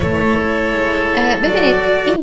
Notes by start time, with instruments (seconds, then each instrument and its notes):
0.00 double bass A3, cello E4, oboe A4, violin C#5
0.72 double bass G#3
1.44 double bass F#3, cello F#4, violin D5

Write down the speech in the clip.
این موضوع. ببینید این